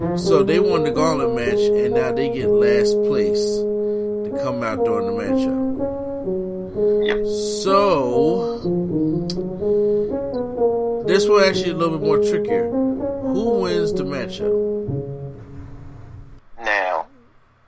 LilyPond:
\new Staff \with { instrumentName = "tuba" } { \time 4/4 \tempo 4 = 125 f8 g8 gis8 ais8 c'8 ais8 gis4 | ais4 gis2.~ | gis4 cis'4 ais4 c'4 | cis'4 fis4 gis2 |
cis'4 ais4 f8 dis8 f8 fis8 | gis4 cis'8 b8 ais4 gis4 | fis4 gis4 ais8 c'8 cis'8 c'8 | ais8 gis8 fis4 gis4 cis4 | }